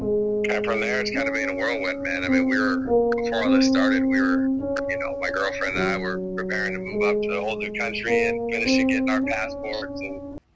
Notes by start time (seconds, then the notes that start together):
0.00 G#3
1.13 C#4
2.27 C4
2.87 A#3
3.44 C4
4.59 C#4
5.76 F#3
6.91 G#3
8.07 A#3
8.65 C4
9.22 C#4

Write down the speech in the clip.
kind from there, it's kind of been a whirlwind, man. I mean, we were before all this started, we were. You know, my girlfriend and I were preparing to move up to a whole new country and finishing getting our passports, and